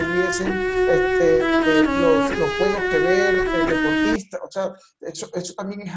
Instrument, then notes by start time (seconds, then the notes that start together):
cello
0.00 F4
0.48 F#4
1.41 E4
1.62 D#4
1.85 C#4
2.33 G#4
2.78 F#4
3.46 E4
3.70 D#4